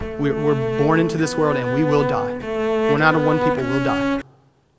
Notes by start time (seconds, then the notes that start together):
0.00 A3
1.21 B3
2.41 A3
2.98 B3
3.60 C#4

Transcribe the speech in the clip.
we're born into this world and we will die. One out of one people will die.